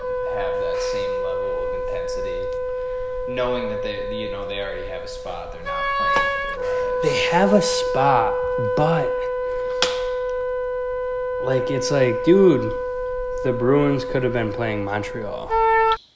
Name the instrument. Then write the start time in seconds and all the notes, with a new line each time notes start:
oboe
0.00 B4
5.64 C#5
6.56 B4
15.49 A4